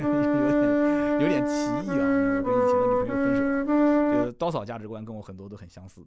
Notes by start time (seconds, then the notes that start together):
0.00 D4
1.86 C#4
2.43 B3
3.07 C#4
3.65 D4